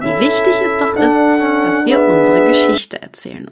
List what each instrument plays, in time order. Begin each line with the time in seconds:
0.00 tuba C#4, trombone E4, horn A4, trumpet E5
0.95 tuba D4, trombone D4, trumpet F#5
1.38 trombone C#4
1.86 trombone B3, horn G#4, trumpet E5